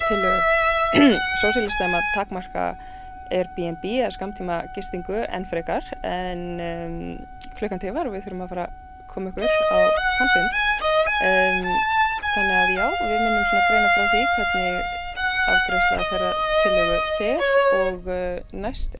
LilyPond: \new Staff \with { instrumentName = "violin" } { \time 4/4 \tempo 4 = 107 e''2 fis''4 gis''4 | fis''1~ | fis''1~ | fis''1~ |
fis''8. dis''4 fis''4 gis''8 dis''8 gis''16~ | gis''8. a''4 gis''4 f''4~ f''16~ | f''2. fis''4 | f''8 dis''2~ dis''8 cis''4 | }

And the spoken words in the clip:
til sósílistem að takmarka Airbnb eða skamtíma gistingu en frekar en um, klukkan tíu var og við þurfum að fara að koma ykkur á þann fund. Um, þannig að já, við munum svona greina frá því hvernig afgreðsla þeirra tillögu fer og uh, næst